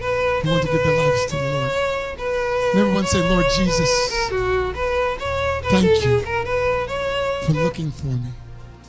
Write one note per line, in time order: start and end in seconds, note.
0.00 0.43 B4
0.45 0.64 C5
0.64 1.28 B4
1.30 2.16 C#5
2.18 3.01 B4
3.01 3.65 C#5
3.65 4.08 B4
4.09 4.31 A#4
4.31 4.74 F#4
4.74 5.17 B4
5.19 5.62 C#5
5.62 5.81 B4
5.81 6.01 A4
6.01 6.23 G#4
6.25 6.45 A#4
6.45 6.87 B4
6.87 7.51 C#5
7.53 7.75 B4